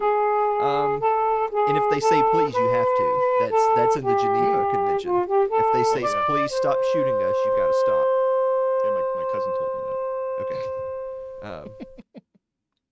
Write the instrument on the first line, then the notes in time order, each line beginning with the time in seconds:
saxophone
0.00 G#4
0.99 A4
1.51 G#4
1.99 A4
2.52 B4
3.49 A4
4.01 G4
5.02 F4
5.26 G4
5.48 A4
6.01 D5
6.49 C5